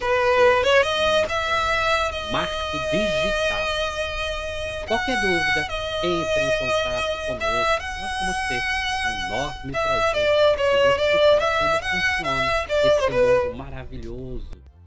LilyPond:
\new Staff \with { instrumentName = "violin" } { \time 4/4 \tempo 4 = 142 b'4. cis''8 dis''4 e''4~ | e''4 dis''2.~ | dis''2.~ dis''8 fis''8~ | fis''4. dis''2~ dis''8~ |
dis''4. e''4 fis''4.~ | fis''2. e''4 | d''4 cis''4 d''4 e''4 | fis''4 e''4 d''8. c''16 b'4 | }